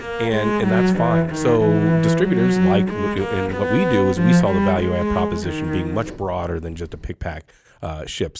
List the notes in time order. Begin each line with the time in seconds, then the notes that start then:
0.00 A#3
0.31 G#3
0.63 F#3
0.97 E3
1.30 D#3
1.60 E3
2.23 F#3
2.89 G#3
3.18 A#3
3.52 B3
4.16 F3
4.44 G3
4.80 G#3
5.43 D#3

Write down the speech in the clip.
and and that's fine. So distributors like in what we do is we saw the value add proposition being much broader than just a pick pack uh, ship.